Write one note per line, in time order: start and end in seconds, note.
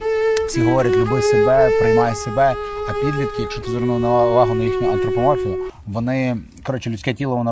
0.00 0.52 A4
0.53 0.79 E4
0.79 1.05 F#4
1.05 1.55 G#4
1.55 2.06 A4
2.07 3.62 G#4
3.64 5.70 F#4